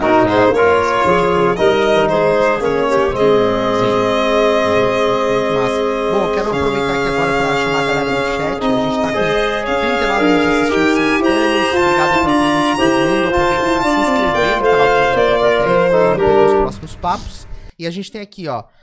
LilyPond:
<<
  \new Staff \with { instrumentName = "violin" } { \time 4/4 \tempo 4 = 115 ais'8 c''8 cis''2 dis''4 | c''4 cis''4 dis''2~ | dis''1~ | dis''8 f''2.~ f''8~ |
f''8 dis''2 f''4.~ | f''8 g''8 gis''8 ais''4 a''4 ais''8~ | ais''4. a''2 g''8 | f''4 d''4 c''4 ais'4 | }
  \new Staff \with { instrumentName = "clarinet" } { \time 4/4 fis'8 gis'8 ais'4 gis'4 ais'4 | gis'4. g'8 gis'2~ | gis'1~ | gis'1~ |
gis'4. c''4 cis''4 ais'8~ | ais'4. c''2 d''8~ | d''8 c''2 d''4. | c''4. ais'4 a'8 g'4 | }
  \new Staff \with { instrumentName = "trombone" } { \time 4/4 dis'4 f'2 dis'4~ | dis'4 cis'4 c'2~ | c'1~ | c'8 cis'2.~ cis'8~ |
cis'8 dis'4 gis'2~ gis'8~ | gis'8 g'2 f'4.~ | f'8 g'4 f'2~ f'8~ | f'2~ f'8 dis'8 d'4 | }
  \new Staff \with { instrumentName = "tuba" } { \time 4/4 dis'4 ais4 f4 g4 | gis4 ais4 gis2~ | gis1~ | gis8 cis2. cis'8~ |
cis'8 c'4 gis4 cis'4 d'8~ | d'8 dis'4 e'4 f'8. e'16 d'8~ | d'8 e'4 f'8 e'8 d'8 c'8 ais8 | a4 ais4 f4 g4 | }
>>